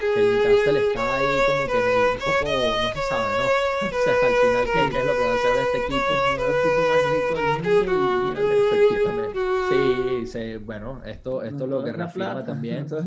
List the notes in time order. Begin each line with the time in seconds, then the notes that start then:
0.00 G#4
0.96 C#5
1.67 B4
2.20 C#5
2.45 D#5
2.94 C#5
3.91 B4
4.65 A#4
4.91 B4
5.90 C#5
6.37 B4
7.34 A#4
7.64 G#4
7.86 F#4
8.35 G#4
9.33 F#4